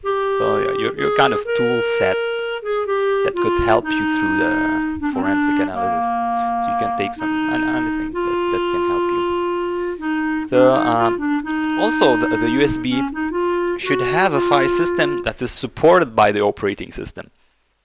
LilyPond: \new Staff \with { instrumentName = "clarinet" } { \time 4/4 \tempo 4 = 126 g'2 gis'4 ais'4~ | ais'4. gis'8 g'4 f'4 | dis'2~ dis'8 d'16 c'16 d'4 | ais2. dis'4~ |
dis'4 f'2.~ | f'4 dis'4 d'8 dis'8 f'8 d'8 | dis'2. cis'8 dis'8 | f'4 fis'4 f'2 | }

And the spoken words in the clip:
So yeah, your, your kind of tool set that could help you through the forensic analysis. So you can take some anything that, that can help you. So um, also the, the USB should have a file system that is supported by the operating system.